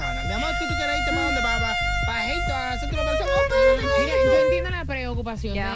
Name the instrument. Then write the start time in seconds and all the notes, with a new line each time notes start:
violin
0.00 F5
2.94 D#5
3.24 C#5
3.50 C5
3.82 C#5
4.09 C5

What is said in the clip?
gana. Mi amor, ¿tú, tú quieres irte para dónde? Para, para, para Egipto a hacerte una operación. Oh, espérate, en Mira, Egipto. yo entiendo la preocupación Ya.